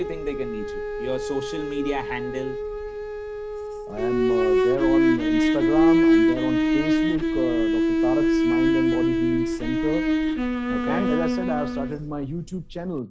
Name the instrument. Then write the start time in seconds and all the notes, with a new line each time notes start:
viola
0.00 G#4
3.97 F#4
4.79 E4
5.19 D#4
5.59 E4
6.36 D#4
7.20 E4
9.61 D#4
10.36 B3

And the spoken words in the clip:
you think they can reach you your social media handle i am uh, there on instagram i'm there on facebook uh, dr tarak's mind and body healing center okay and as i said i have started my youtube channel